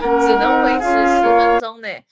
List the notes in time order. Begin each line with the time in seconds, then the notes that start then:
0.00 A#3 C#4 A#4 F#5
0.38 C4 D#4
0.78 C#4 F4 G#4 F5
1.22 A#3 C#5